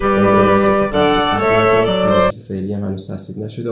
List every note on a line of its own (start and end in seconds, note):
0.00 0.91 G3
0.00 0.90 G4
0.00 0.92 B4
0.00 0.92 D5
0.90 1.37 D3
0.90 2.28 A4
0.90 1.39 D5
0.90 1.39 F#5
1.37 1.83 A3
1.37 1.85 C#5
1.37 1.86 E5
1.85 2.30 F#3
1.85 2.08 D5
1.85 2.30 D5
2.09 2.30 C5